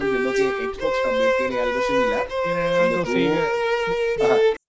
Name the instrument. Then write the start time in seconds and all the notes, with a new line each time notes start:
violin
0.00 G4
0.79 C5
1.50 B4
2.29 C5
3.04 A#4
4.17 A4